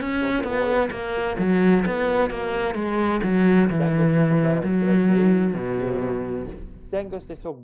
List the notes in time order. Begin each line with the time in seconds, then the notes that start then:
0.00 C#4
0.43 B3
0.90 A#3
1.38 F#3
1.85 B3
2.30 A#3
2.74 G#3
3.23 F#3
3.70 E3
4.63 F#3
5.54 B2